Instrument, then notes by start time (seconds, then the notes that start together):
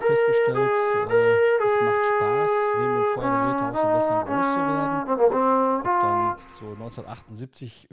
trombone
0.00 A#4
0.54 G#4
1.09 A#4
1.59 G#4
3.21 C#4
3.73 D#4
4.26 C#4
5.06 C4
5.17 A#3
5.32 C4
5.84 F4